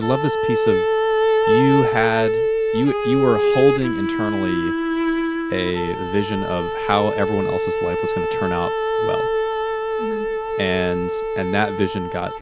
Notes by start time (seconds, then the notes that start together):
0.00 A4
2.86 G#4
3.82 E4
5.74 A4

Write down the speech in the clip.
love this piece of you had you you were holding internally a vision of how everyone else's life was going to turn out well, mm-hmm. and and that vision got